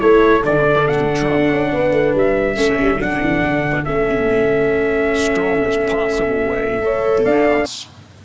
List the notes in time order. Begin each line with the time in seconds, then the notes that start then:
0.00 A3 E4 A4 C#5
0.43 D3 D4 D5
0.87 F#5
1.31 D4
1.51 C#4
1.72 B3 B4
1.91 A3
2.14 G3 E5
2.55 A3 C#4 A4
2.80 G3
2.97 F#3 D4 F#5
3.20 E3
3.42 D3
3.84 A3 C#4 E5
6.81 A4 C#5
7.24 D4 D5 F5